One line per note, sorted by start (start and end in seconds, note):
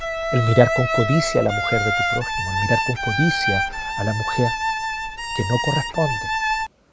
0.00 1.48 E5
1.48 2.21 F5
2.21 2.95 A5
2.96 3.70 G5
3.72 5.17 A5
5.17 5.91 A#5
5.94 6.67 A5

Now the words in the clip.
el mirar con codicia a la mujer de tu prójimo, el mirar con codicia a la mujer que no corresponde.